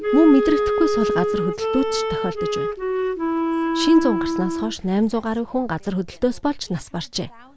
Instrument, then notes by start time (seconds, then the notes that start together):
clarinet
0.00 G#4
1.57 A4
2.34 G#4
2.77 F#4
3.16 E4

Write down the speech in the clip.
Мөн мэдрэгдэхгүй сул газар хөдлөлтүүд ч тохиолдож байна. Шин зүүн гарснаас хойш 800 гаруй хүн газар хөдлөлтөөс болж нас баржээ.